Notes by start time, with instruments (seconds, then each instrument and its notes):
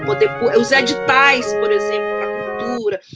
0.00 tuba C#3, trombone G#4, horn C#5, trumpet F5
0.35 trumpet F#5
0.53 trumpet G#5
0.71 tuba F#3, trombone A#4, trumpet F#5
1.39 tuba G#3, trombone G#4, trumpet D#5
2.09 horn C5
2.45 trombone F#4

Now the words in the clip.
poder. Os editais, por exemplo, para a cultura.